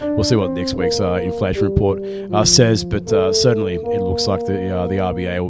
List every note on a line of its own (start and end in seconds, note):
0.00 0.38 D4
0.38 0.77 C4
0.79 1.54 A#3
1.54 2.29 G3
2.29 3.06 F3
3.06 3.83 A3
3.83 5.37 A#3